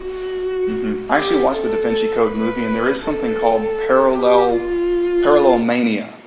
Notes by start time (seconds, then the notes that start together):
0.00 F#4
1.12 G4
1.52 A4
2.24 B4
3.02 A4
4.14 G4
4.50 F4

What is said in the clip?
Mm-hmm. I actually watched the Da Vinci Code movie, and there is something called parallel parallel mania